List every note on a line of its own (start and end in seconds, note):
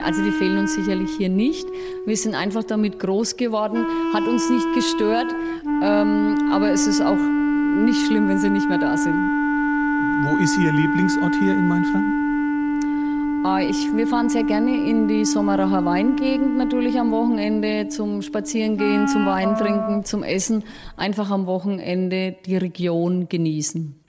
0.00 1.23 D#4
1.23 3.72 F#4
3.72 5.60 E4
5.62 18.74 D4
18.75 19.37 C#4
19.39 20.02 A3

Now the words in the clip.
Also die fehlen uns sicherlich hier nicht. Wir sind einfach damit groß geworden, hat uns nicht gestört, ähm, aber es ist auch nicht schlimm, wenn sie nicht mehr da sind. Wo ist Ihr Lieblingsort hier in Mainfranken? Ah, ich, wir fahren sehr gerne in die Sommeracher Weingegend natürlich am Wochenende zum Spazierengehen, zum Weintrinken, zum Essen. Einfach am Wochenende die Region genießen.